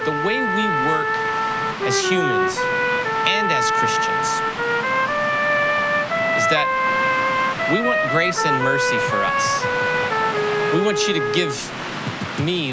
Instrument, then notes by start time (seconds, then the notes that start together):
trumpet
0.00 A4
1.80 G4
2.02 F#4
2.56 B4
3.04 A4
4.57 A#4
4.82 C5
5.07 D5
6.09 E5
6.55 C5
7.58 E5
7.82 D#5
8.07 E5
8.36 A4
8.59 B4
9.09 C#5
9.60 B4
10.10 A4
10.33 G#4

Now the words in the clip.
The way we work as humans and as Christians is that we want grace and mercy for us. We want you to give me